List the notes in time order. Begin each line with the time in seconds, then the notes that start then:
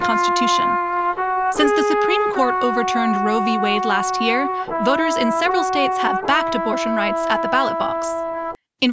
0.00 F4
1.17 F#4
1.57 G#4
2.34 F#4
4.70 E4
5.45 F#4
6.25 E4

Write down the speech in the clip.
constitution. Since the Supreme Court overturned Roe v. Wade last year, voters in several states have backed abortion rights at the ballot box. In